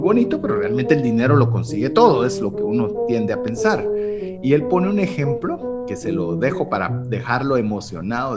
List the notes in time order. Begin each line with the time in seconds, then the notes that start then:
0.00 G3
0.43 G#3
0.84 A#3
1.23 A#2
1.67 D#3
2.09 G3
2.52 G#3
2.94 A#3
3.32 B3
3.55 A3
3.77 G#3
4.18 F#3
4.59 B3
5.23 A#3
5.41 F#3
5.60 B3
6.03 E3
6.48 F#3
6.87 B2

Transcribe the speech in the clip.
bonito, pero realmente el dinero lo consigue todo, es lo que uno tiende a pensar. Y él pone un ejemplo que se lo dejo para dejarlo emocionado